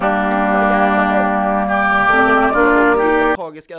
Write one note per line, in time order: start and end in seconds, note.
0.00 2.07 G3
0.00 2.11 A#3
0.00 1.66 D4
0.00 1.67 G4
1.68 2.52 G4
1.68 3.35 D5
2.07 2.50 A3
2.07 2.53 C4
2.53 3.35 A#3
2.53 2.95 D4
2.53 2.95 F4
2.97 3.35 D#4
2.97 3.35 G4